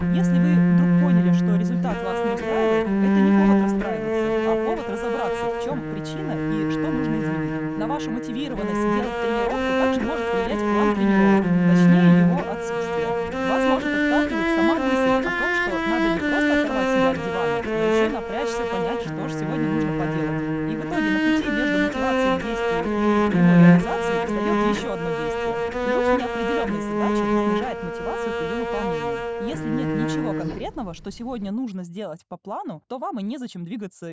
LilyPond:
\new Staff \with { instrumentName = "cello" } { \time 4/4 \tempo 4 = 63 f2 ais8 a8 g4 | a4 ais4 dis2~ | dis4 gis8 ais8 c'8 ais8 gis8 g8 | f4 ais4 c'8 d'8 e'8 c'8 |
f'8 e'8 d'8 c'8 ais8 a8 ais4 | dis2 dis'8 d'8 c'8 ais8 | gis8 f8 ais8 gis8 ais4 b8 ais8 | gis4 ais2 dis4 | }